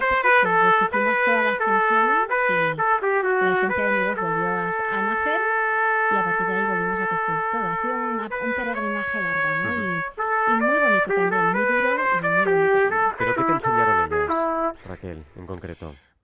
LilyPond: \new Staff \with { instrumentName = "trumpet" } { \time 4/4 \tempo 4 = 130 c''8 b'8 a'4 b'4. a'8~ | a'4 b'4 a'8 g'8 fis'4 | b'4 a'2.~ | a'1~ |
a'2 b'4 cis''4~ | cis''2 a'4 d''4 | g'8 a'8 b'4 c''8 d''8 g'4 | a'8 b'8 e'8 a'4 gis'8 e'4 | }